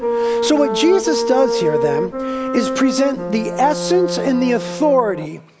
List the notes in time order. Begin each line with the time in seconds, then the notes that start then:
0.00 A#3
0.52 A3
1.02 A#3
2.11 C4
3.15 F3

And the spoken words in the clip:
So, what Jesus does here then is present the essence and the authority